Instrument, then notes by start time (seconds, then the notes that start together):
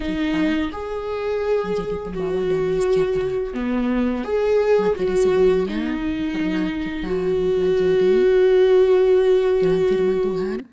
viola
0.00 D#4
0.72 G#4
2.13 F#4
3.53 B3
4.24 G#4
4.95 F#4
5.68 D#4
7.06 F#4